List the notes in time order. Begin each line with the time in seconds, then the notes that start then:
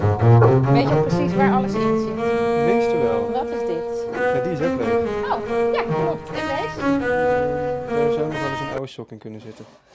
0.00 G#2
0.21 A#2
0.45 C3
0.64 C#3
0.91 D#3
1.09 F3
1.30 G3
1.73 A3
2.17 A#3
4.15 B3
4.59 C4
4.83 A#3
5.04 G#3
5.46 A#3
5.89 D#3
6.34 D#4
6.80 C#4
7.00 B3
7.87 A#3
8.32 D#4